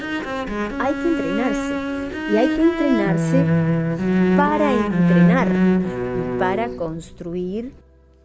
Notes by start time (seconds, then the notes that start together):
0.00 D#4
0.24 C4
0.48 G#3
0.70 C#4
2.12 D#4
2.60 E4
3.05 E3
3.98 F#3
4.44 G#3
4.90 F3
5.39 F#3
5.84 B2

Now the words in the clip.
Hay que entrenarse. Y hay que entrenarse para entrenar y para construir